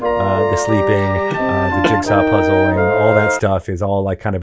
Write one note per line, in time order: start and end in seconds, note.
0.00 0.33 A#3
0.00 0.67 F4
0.00 1.35 D5
0.00 1.33 A#5
0.33 0.67 A3
0.67 1.35 G3
0.67 1.70 G4
1.33 1.70 C4
1.33 1.69 D#5
1.33 2.01 A5
1.70 2.04 D4
1.70 2.04 F4
1.70 2.04 F5
2.04 2.73 D#4
2.04 3.39 D#4
2.04 2.72 A#4
2.04 2.74 G5
2.72 3.39 A3
2.72 3.39 C5
2.72 3.39 F5